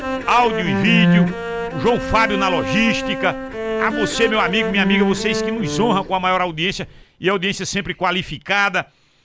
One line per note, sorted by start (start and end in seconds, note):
0.00 0.21 C4
0.22 0.43 A#3
0.44 0.65 A3
0.65 0.85 G3
0.85 1.27 F3
1.29 1.71 A#3
1.71 3.50 C4
3.52 3.90 A3
3.90 4.11 D4
4.13 4.34 C4
4.34 4.52 A#3
4.52 4.73 A3
4.74 5.17 G3
5.17 5.59 A3
5.60 6.02 D3